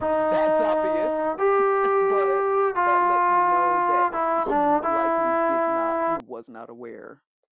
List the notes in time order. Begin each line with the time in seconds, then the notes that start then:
0.01 D#4
1.38 G4
2.75 F4
4.12 E4
4.49 D4
4.82 E4